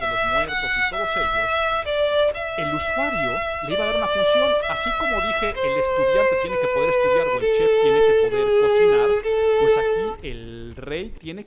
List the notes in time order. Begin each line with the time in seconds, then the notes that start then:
0.00 E5
0.48 F#5
0.92 E5
1.85 D5
2.34 E5
3.70 D5
4.62 E5
5.55 C5
6.47 B4
7.40 A4
8.30 G#4
9.23 A4